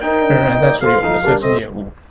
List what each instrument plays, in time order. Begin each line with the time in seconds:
0.00 tuba D#4, trombone D#4, horn A#4, trumpet G5
0.20 tuba D4
0.41 tuba C4, horn D#5
0.59 tuba A#3, horn D5
0.80 tuba A3, trombone F4, horn C5, trumpet F5
1.01 tuba F3, trombone D#4, horn A4
1.22 tuba G3, trombone D4, horn A#4
1.40 tuba A3, trombone C4, horn C5, trumpet D#5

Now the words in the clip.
仍然在处理我们的设计业务，